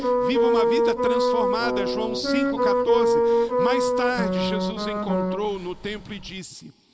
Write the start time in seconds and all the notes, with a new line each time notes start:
0.00 B3
0.33 A#3
0.95 B3
1.58 B2
2.22 C#4
2.56 B3
2.84 A#3
3.47 B3
4.16 F#3
4.74 G#3
5.06 F#3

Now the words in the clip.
Viva uma vida transformada, João 5,14. Mais tarde, Jesus encontrou no templo e disse: